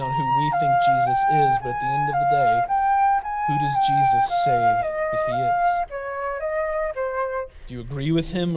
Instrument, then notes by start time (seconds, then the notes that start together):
flute
0.00 A#5
0.52 F5
1.05 G5
1.61 G#5
2.13 F5
2.68 G5
3.23 G#5
3.74 G5
4.29 F5
4.83 D#5
5.32 F5
5.90 C#5
6.39 D#5
6.95 C5